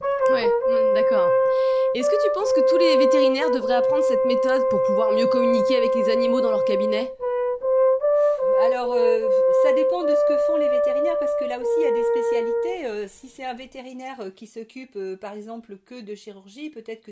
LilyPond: \new Staff \with { instrumentName = "horn" } { \time 4/4 \tempo 4 = 150 cis''8 c''8 ais'8 c''2~ c''8~ | c''4 d''4 c''2~ | c''8 b'8 c''2.~ | c''1~ |
c''2 b'4 c''4 | d''4 c''4 b'4 c''4~ | c''4 d''2.~ | d''4 ais'2. | }